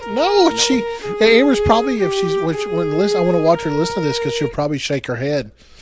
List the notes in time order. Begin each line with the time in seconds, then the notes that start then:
0.00 A#4
1.01 G#4
1.99 G4
2.52 G#4
3.51 A#4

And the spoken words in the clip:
No, she yeah, Amber's probably if she's when, when listen, I want to watch her listen to this because she'll probably shake her head,